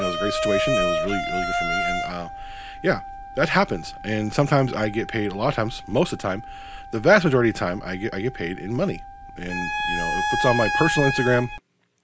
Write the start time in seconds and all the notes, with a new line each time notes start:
0.00 D#5
1.08 F5
2.11 G5
9.49 G#5